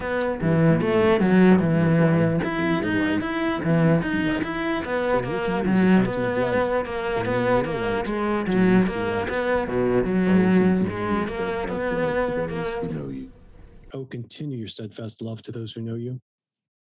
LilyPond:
\new Staff \with { instrumentName = "cello" } { \time 4/4 \tempo 4 = 149 b4 e4 a4 fis4 | e2 e'4 dis'4 | e'4 e4 dis'4 e'4 | b4 ais4 fis4 b4~ |
b4 ais4 b4 ais4 | gis4 fis4 ais4 b4 | b,4 fis2 gis4 | ais4 b2 ais4 | }